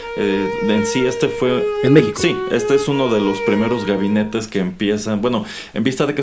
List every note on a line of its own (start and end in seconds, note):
0.00 1.42 A#4
1.42 2.15 G#4
2.17 2.53 F#4
2.56 2.89 G#4
2.89 4.33 A#4